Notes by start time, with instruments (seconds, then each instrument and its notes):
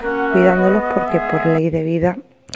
0.00 bassoon A#3, clarinet C#4, oboe F#4, flute F#5
0.30 flute E5
0.54 bassoon B3, clarinet B3, flute D#5
1.06 bassoon G#3, oboe G#4, flute E5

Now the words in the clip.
cuidándolos porque por ley de vida